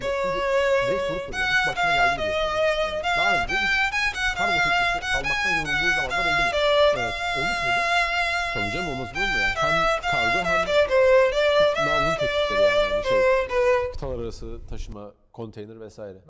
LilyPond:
\new Staff \with { instrumentName = "violin" } { \time 4/4 \tempo 4 = 138 cis''2. fis''4 | f''4 dis''2 f''4 | g''4 gis''8 fis''8 f''4. fis''8 | gis''4 fis''4 f''4 d''4 |
f''1~ | f''4 g''4 e''4 f''4 | e''8 d''8 c''4 d''4 e''4 | d''2 c''4 b'4 | }